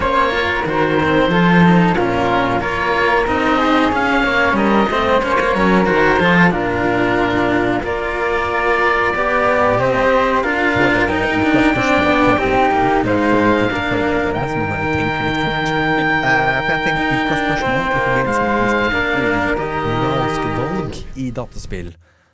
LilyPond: <<
  \new Staff \with { instrumentName = "oboe" } { \time 4/4 \tempo 4 = 92 cis''4 c''2 ais'4 | cis''4 dis''4 f''4 dis''4 | cis''4 c''4 ais'2 | d''2. dis''4 |
f''4 g''2. | f''2 g''2~ | g''1 | f''2 dis''2 | }
  \new Staff \with { instrumentName = "flute" } { \time 4/4 c''8 ais'4. a'4 f'4 | ais'4. gis'4 cis''8 ais'8 c''8~ | c''8 ais'4 a'8 f'2 | ais'2 d''4 c''4 |
ais'2 d''4 g'4 | c''4 ais'2.~ | ais'2. c''4~ | c''4 ais'2. | }
  \new Staff \with { instrumentName = "cello" } { \time 4/4 cis'8 f'8 fis'8 c'8 f'8 dis'8 cis'4 | f'4 dis'4 cis'4. c'8 | cis'16 ais16 cis'8 fis'8 f'8 d'2 | f'2 g'2 |
f'4 dis'4 d'4 dis'4~ | dis'4 d'4 dis'2~ | dis'1~ | dis'4 d'4 g'2 | }
  \new Staff \with { instrumentName = "cello" } { \time 4/4 ais4 dis4 f4 ais,4 | ais4 c'4 cis'8 ais8 g8 a8 | ais8 fis8 dis8 f8 ais,2 | ais2 b4 c'4 |
d'4 dis'8 d'8 c'8 b8 c'8 ais8 | gis4 ais4 dis2~ | dis2 dis'8 d'8 c'8 ais8 | gis4 ais4 dis2 | }
>>